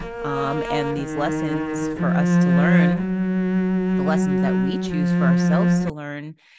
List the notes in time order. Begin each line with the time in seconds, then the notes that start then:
0.00 A#3
0.97 D#3
1.99 F3
2.98 F#3
4.89 F3